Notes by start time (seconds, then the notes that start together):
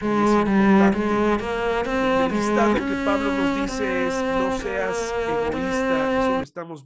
0.01 G#3
0.46 G3
0.93 G#3
1.39 A#3
1.85 C4
2.30 G#3
2.79 C#4
3.68 C4
4.60 A#3
5.52 C4